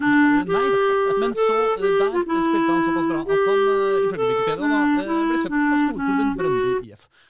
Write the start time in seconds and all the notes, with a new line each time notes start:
0.00 D4
0.46 G4
1.34 A4
1.79 G4
2.12 F4
2.26 E4
3.25 G4
4.14 A4
4.58 D4
5.05 E4
5.47 D4
5.94 C#4
6.35 F#4